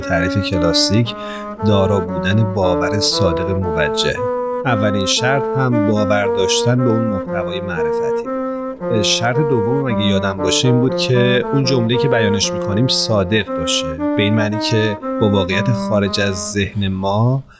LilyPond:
\new Staff \with { instrumentName = "bassoon" } { \time 4/4 \tempo 4 = 116 cis'4 d'4 gis4 a4 | fis4 d4 e4 a4 | b4 c'4 a4 d'8 c'8 | ais4 c'4 f4 ais4 |
c'4 f4 ais4 g4 | d8 dis8 f8 g8 a8 f8 ais4 | f2 c'4 d'4 | dis'4 c'4 g4 gis4 | }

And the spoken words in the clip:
تعریف کلاسیک دارا بودن باور صادق موجهه. اولین شرط هم باور داشتن به اون محتوای معرفتی بود. شرط دوم اگه یادم باشه این بود که اون جمله که بیانش می‌کنیم صادق باشه. به این معنی که با واقعیت خارج از ذهن ما